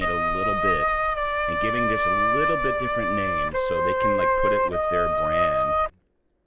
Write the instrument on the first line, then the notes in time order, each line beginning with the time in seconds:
flute
0.00 D#5
1.15 D5
3.52 C5
4.71 D#5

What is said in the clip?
it a little bit and giving just a little bit different names so they can like put it with their brand.